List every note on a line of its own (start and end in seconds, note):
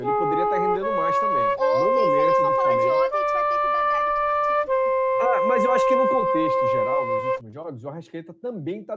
0.00 0.78 G#4
0.79 1.57 C#5
1.58 3.10 C5
3.10 4.66 D5
4.66 7.39 C5